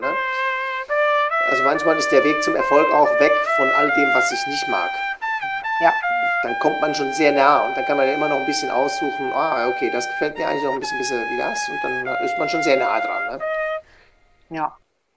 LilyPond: \new Staff \with { instrumentName = "trumpet" } { \time 4/4 \tempo 4 = 139 c''2 d''4 e''4 | d''2 c''4 d''4 | e''4 f''4 g''2 | a''8 g''8 a''4 f''4 g''4~ |
g''1~ | g''1 | ais''4 gis''2. | f''2. dis''4 | }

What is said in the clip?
Ne? Also manchmal ist der Weg zum Erfolg auch weg von all dem, was ich nicht mag. Ja. Dann kommt man schon sehr nah und dann kann man ja immer noch ein bisschen aussuchen, ah, okay, das gefällt mir eigentlich noch ein bisschen besser wie das und dann ist man schon sehr nah dran. Ne? Ja.